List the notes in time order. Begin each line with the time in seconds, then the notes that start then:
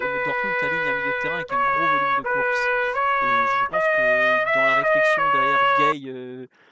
0.00 B4
1.49 C#5
2.24 B4
2.94 C#5
3.72 D#5
4.45 E5
4.82 D#5
5.18 C#5